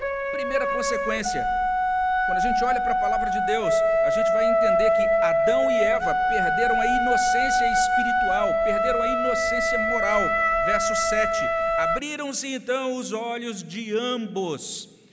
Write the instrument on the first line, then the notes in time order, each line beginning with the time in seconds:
flute
0.00 C#5
1.22 F#5
3.59 E5
5.99 F#5
8.38 E5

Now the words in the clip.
Primeira consequência, quando a gente olha para a palavra de Deus, a gente vai entender que Adão e Eva perderam a inocência espiritual, perderam a inocência moral. Verso 7: Abriram-se então os olhos de ambos,